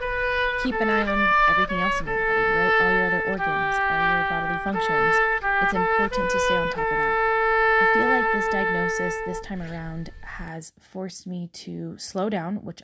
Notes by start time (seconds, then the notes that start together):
0.00 B4
0.71 A4
1.06 D5
1.68 C#5
2.06 A4
3.37 G4
4.73 A4
5.41 G4
5.74 A4
6.11 B4
6.76 A4